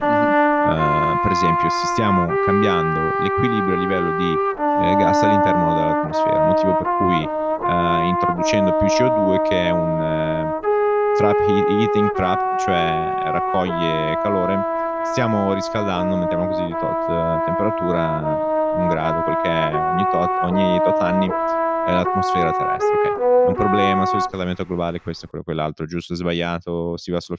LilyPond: \new Staff \with { instrumentName = "trombone" } { \time 4/4 \tempo 4 = 79 d'4 f'2 g'4~ | g'2 d'2 | dis'4 f'8 dis'8 f'4 dis'4~ | dis'2 gis'2 |
fis'2 e'2~ | e'4 dis'4 e'2 | dis'4 e'4 fis'4 dis'4 | e'4 fis'4 gis'8 b8 fis'4 | }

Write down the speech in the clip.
Mhm. Eh, per esempio, se stiamo cambiando l'equilibrio a livello di eh, gas all'interno dell'atmosfera, motivo per cui eh, introducendo più CO2 che è un eh, trap heat, heating trap, cioè raccoglie calore, stiamo riscaldando, mettiamo così di tot eh, temperatura, un grado, quel che è ogni tot, ogni tot anni eh, l'atmosfera terrestre, ok? È un problema sul riscaldamento globale, questo è quello quell'altro, giusto sbagliato, si va sullo